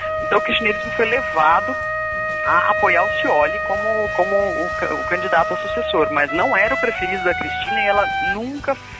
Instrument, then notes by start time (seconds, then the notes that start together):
trumpet
0.00 D#5
6.27 E5
6.95 F#5
7.66 G5